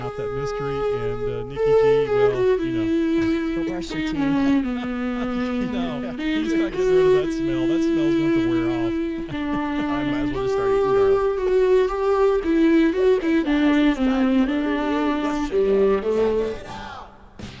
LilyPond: \new Staff \with { instrumentName = "viola" } { \time 4/4 \tempo 4 = 116 gis'2. a'4 | gis'8 fis'8 e'2~ e'8 dis'8 | cis'4 b2. | dis'8 e'8 fis'4 e'2~ |
e'2 d'2 | g'2 fis'4 g'4 | e'4 fis'8 e'8 d'4 c'4 | d'2 g4 a4 | }